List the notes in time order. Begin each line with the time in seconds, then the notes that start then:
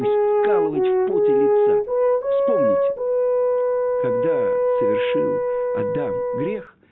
0.00 G#4
0.73 F#4
1.09 G#4
1.87 B4
2.21 C#5
2.96 B4